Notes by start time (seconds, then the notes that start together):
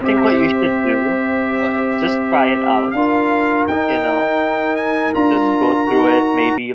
0.00 C4 G4 C5 E5
2.90 D4 F4 A#4 F5
3.66 D#4 G5
4.76 G#5
5.14 D4 F4 A#5
5.86 D#4 F#4